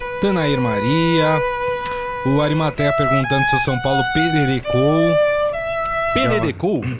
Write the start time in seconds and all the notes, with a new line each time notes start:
0.00 B4
2.77 E5
3.23 G#5
3.67 F#5
4.64 D5
5.53 E5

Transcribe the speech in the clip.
Tanair Maria. O Arimatea perguntando se o São Paulo pererecou. Pererecou?